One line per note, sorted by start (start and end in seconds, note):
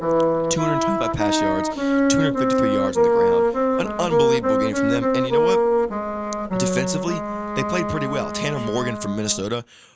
0.00 0.55 E3
0.55 1.15 E4
1.17 1.75 D#4
1.75 2.33 C#4
2.33 2.92 C4
2.94 3.53 A#3
3.53 3.82 C4
3.82 4.09 G#3
4.09 4.39 A#3
4.42 4.70 C4
4.70 5.00 C#4
5.00 5.29 C4
5.29 5.88 A#3
5.89 6.49 G#3
6.49 7.06 F#3
7.06 9.43 G#3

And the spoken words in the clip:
225 pass yards, 253 yards on the ground. An unbelievable game from them. And you know what? Defensively, they played pretty well. Tanner Morgan from Minnesota,